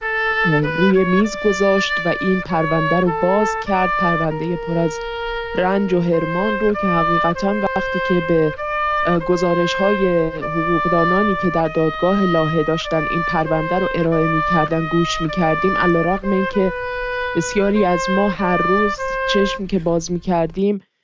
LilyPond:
\new Staff \with { instrumentName = "oboe" } { \time 4/4 \tempo 4 = 98 a'4 b'8 cis''8 d''2 | cis''4 a'4 d''4 ais'4~ | ais'2 c''4 d''4 | c''2 d''4 c''4~ |
c''4 d''2 dis''4~ | dis''4 d''4 c''4 d''4 | dis''4 d''4. c''8 b'4~ | b'4 c''4 d''4 c''4 | }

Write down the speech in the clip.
روی میز گذاشت و این پرونده رو باز کرد پرونده پر از رنج و هرمان رو که حقیقتا وقتی که به گزارش های حقوقدانانی که در دادگاه لاهه داشتن این پرونده رو ارائه می کردن گوش می کردیم علا رقم این که بسیاری از ما هر روز چشم که باز می کردیم